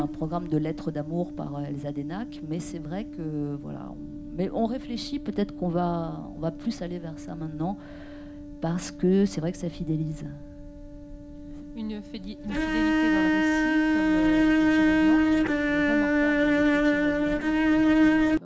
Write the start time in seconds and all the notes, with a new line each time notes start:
0.00 D4
12.55 D#4
15.47 D4
17.41 D#4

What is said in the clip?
un programme de lettres d'amour par Elsa Denac, mais c'est vrai que voilà, mais on réfléchit peut-être qu'on va, plus aller vers ça maintenant, parce que c'est vrai que ça fidélise. Une fidélité dans le récit, comme les petits revenants le remarquable Les Petits Revenants. Peut-être qu'on pourrait un peu